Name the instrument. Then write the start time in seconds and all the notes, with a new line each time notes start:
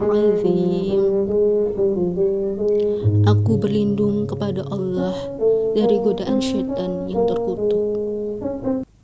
tuba
0.00 G#3
0.43 F3
0.88 G3
1.27 G#3
1.76 G3
1.95 F3
2.15 G3
2.57 G#3
3.02 G#2
3.46 C#3
4.96 C#4
5.39 A3
5.81 A#3
6.26 C4
6.68 C#4
7.14 A#3
7.56 G#3
8.41 C#4
8.64 C4